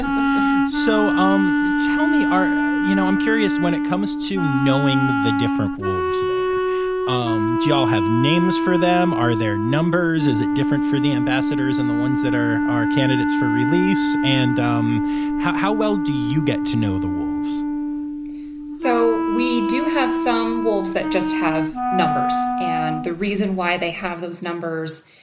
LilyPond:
\new Staff \with { instrumentName = "clarinet" } { \time 4/4 \tempo 4 = 83 cis'4 d'2.~ | d'2 cis'2 | fis'2 e'2~ | e'2 d'2~ |
d'1~ | d'1~ | d'2 e'2~ | e'4 dis'4 b2 | }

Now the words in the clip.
So, um, tell me, are you know, I'm curious when it comes to knowing the different wolves there. Um, do y'all have names for them? Are there numbers? Is it different for the ambassadors and the ones that are are candidates for release? And um, how how well do you get to know the wolves? So we do have some wolves that just have numbers. And the reason why they have those numbers